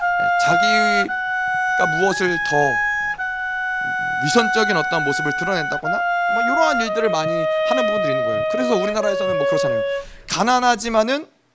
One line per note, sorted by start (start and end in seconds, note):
0.00 1.05 F5
1.07 2.10 F#5
2.10 3.15 G#5
3.17 5.80 F#5
5.83 6.85 F5
6.85 8.95 D#5
8.98 10.03 C#5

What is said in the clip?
예, 자기가 무엇을 더 위선적인 어떤 모습을 드러낸다거나 뭐 이러한 일들을 많이 하는 부분들이 있는 거예요. 그래서 우리나라에서는 뭐 그렇잖아요. 가난하지만은